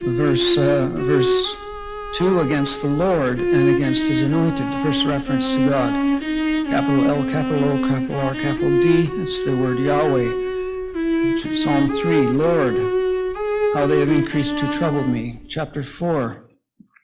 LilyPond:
\new Staff \with { instrumentName = "viola" } { \time 4/4 \tempo 4 = 126 f'2 fis'4 gis'4~ | gis'2. f'4 | dis'4 cis'2 c'4 | cis'4 dis'4 cis'4 c'4~ |
c'4 cis'8 dis'8 f'4 fis'4~ | fis'2. e'4 | dis'4 gis'4 fis'2 | gis'4 fis'8 e'8 d'2 | }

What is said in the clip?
verse, uh, verse 2 against the Lord and against his anointed, the first reference to God. Capital L, capital O, capital R, capital D, that's the word Yahweh. Psalm 3, Lord, how they have increased to trouble me. Chapter 4.